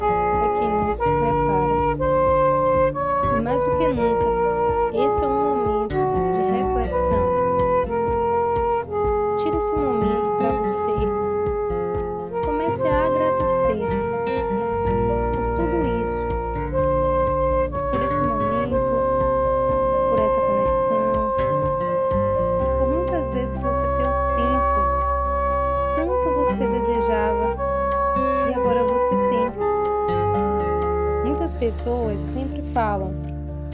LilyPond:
\new Staff \with { instrumentName = "saxophone" } { \time 4/4 \tempo 4 = 61 gis'4 ais'4 c''4 cis''8 b'8 | ais'4 gis'4 fis'4 b'4 | ais'4 gis'2.~ | gis'8 ais'8 c''4 ais'2~ |
ais'4 c''4 cis''4 c''4~ | c''1 | cis''2~ cis''8 b'8 ais'4 | cis''4 b'4 gis'2 | }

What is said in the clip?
é quem nos prepara. E mais do que nunca, esse é um momento de reflexão. Tire esse momento para você. Comece a agradecer por tudo isso, por esse momento, por essa conexão, por muitas vezes você ter o tempo tanto você desejava e agora você tem. Muitas pessoas sempre falam: